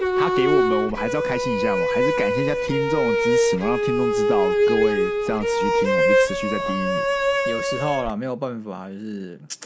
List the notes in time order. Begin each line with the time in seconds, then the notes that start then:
0.00 F#4
0.95 B4
2.68 A#4
3.60 G#4
5.41 A#4
5.85 C5
6.26 C#5